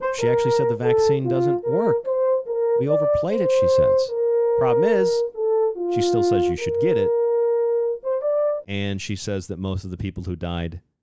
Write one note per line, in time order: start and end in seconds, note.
0.00 0.18 C5
0.18 0.80 A#4
0.81 1.23 A4
1.24 1.63 F4
1.63 2.04 A#4
2.04 2.45 C5
2.46 2.86 A#4
2.86 3.27 D5
3.28 4.08 C5
4.08 5.31 A#4
5.34 5.75 A4
5.75 6.57 F4
6.58 8.01 A#4
8.03 8.21 C5
8.21 8.62 D5